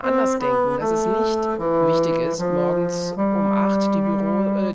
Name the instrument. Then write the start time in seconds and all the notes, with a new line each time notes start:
bassoon
0.03 C4
0.39 B3
0.79 A3
1.58 E3
2.38 F3
3.16 G3